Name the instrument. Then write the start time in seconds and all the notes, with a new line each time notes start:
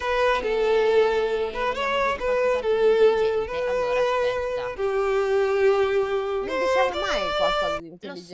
violin
0.00 B4
0.43 A4
1.53 B4
1.74 C#5
2.19 B4
2.62 A4
3.47 B4
4.76 G4
6.47 C5
6.93 D5